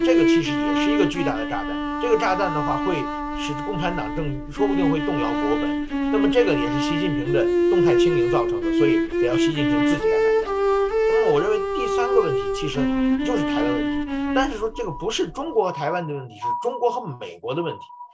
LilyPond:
\new Staff \with { instrumentName = "viola" } { \time 4/4 \tempo 4 = 132 e'4 d'4. cis'8 d'4~ | d'1~ | d'2 cis'4 d'4~ | d'4 cis'4 d'2 |
f'2. e'4 | f'8 e'8 d'4 a'4 g'4 | a'4 g'2. | c'4 d'2 cis'4 | }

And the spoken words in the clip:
这个其实也是一个巨大的炸弹。这个炸弹的话，会使共产党政说不定会动摇国本。那么这个也是习近平的动态清零造成的，所以也要习近平自己来买单。那么我认为第三个问题其实就是台湾问题，但是说这个不是中国和台湾的问题，是中国和美国的问题。